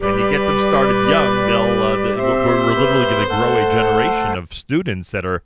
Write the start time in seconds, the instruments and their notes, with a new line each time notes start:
0.00 bassoon G3, clarinet G4, oboe B4, flute D5
2.15 bassoon C4, oboe C5, flute E5
2.74 bassoon B3
3.27 bassoon A3, clarinet A4, flute F#5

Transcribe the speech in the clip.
And you get them started young, they'll uh, the, we're, we're literally going to grow a generation of students that are,